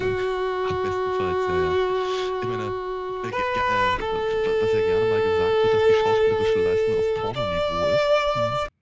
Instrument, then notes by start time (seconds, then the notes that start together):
violin
0.00 F#4
3.32 B4
4.00 A4
7.35 D5